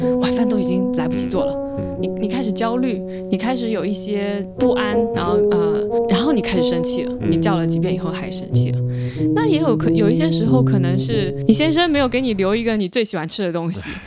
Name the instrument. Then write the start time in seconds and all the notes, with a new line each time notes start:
tuba
0.00 B3
1.35 C#4
1.97 F#3
4.58 B3
4.92 A#3
5.26 G#3
5.90 A#3
6.54 B3
7.24 E3
7.85 F#3
8.52 B2
9.16 D#3
9.82 E3
10.44 C3
11.11 C#3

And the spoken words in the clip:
晚饭都已经来不及做了。嗯，你你开始焦虑，你开始有一些不安，然后呃，然后你开始生气了。你叫了几遍以后还生气了，那也有可有一些时候可能是你先生没有给你留一个你最喜欢吃的东西，